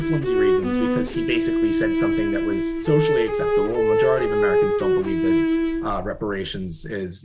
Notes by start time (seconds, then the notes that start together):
0.00 E4
0.22 F#4
0.63 B3
1.14 E4
2.85 A4
3.27 G#4
3.74 A4
4.18 G#4
4.80 F#4
5.04 E4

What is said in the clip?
flimsy reasons because he basically said something that was socially acceptable. A majority of Americans don't believe that uh, reparations is,